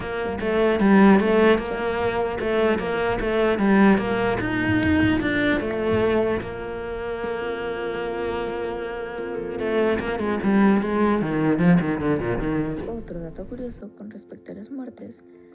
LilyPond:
\new Staff \with { instrumentName = "cello" } { \time 4/4 \tempo 4 = 150 ais4 a4 g4 a4 | ais2 a4 ais4 | a4 g4 ais4 dis'4~ | dis'4 d'4 a2 |
ais1~ | ais1 | a4 ais8 gis8 g4 gis4 | dis4 f8 dis8 d8 ais,8 dis4 | }